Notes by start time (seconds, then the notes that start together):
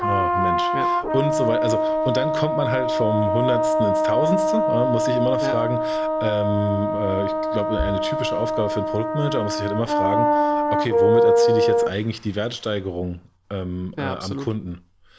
0.00 F4
1.05 D#4
9.86 D4
10.88 A#3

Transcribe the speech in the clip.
Oh, Mensch. Ja. Und so weiter. Also, und dann kommt man halt vom Hundertsten ins Tausendste. Ja, muss ich immer noch ja. fragen. Ähm, äh, ich glaube, eine typische Aufgabe für einen Produktmanager muss ich halt immer fragen, okay, womit erziele ich jetzt eigentlich die Wertsteigerung ähm, ja, äh, am Kunden?